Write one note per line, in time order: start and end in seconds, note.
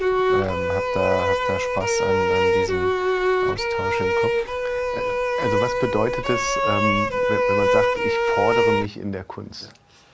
0.00 0.44 F#4
0.48 1.80 B4
1.80 2.68 A#4
2.68 3.56 F#4
3.56 4.44 A#4
4.46 6.23 B4
6.23 7.10 C#5
7.10 7.95 B4
7.95 8.83 A#4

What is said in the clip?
ähm, habe da, hab da Spaß an, an diesem Austausch im Kopf. Äh, also was bedeutet es, ähm, wenn man sagt, ich fordere mich in der Kunst?